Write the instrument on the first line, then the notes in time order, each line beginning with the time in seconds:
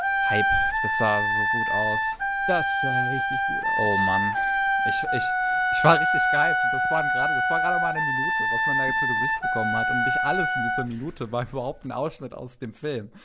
clarinet
0.00 G5
0.71 A5
2.19 G5
3.62 A5
4.33 G5
5.05 F#5
7.94 A5
9.41 F#5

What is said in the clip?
Hype, das sah so gut aus. Das sah richtig gut aus. Oh Mann. Ich, ich, ich war richtig gehypt und das waren gerade, das war gerade mal eine Minute, was man da jetzt zu Gesicht bekommen hat und nicht alles in dieser Minute war überhaupt ein Ausschnitt aus dem Film.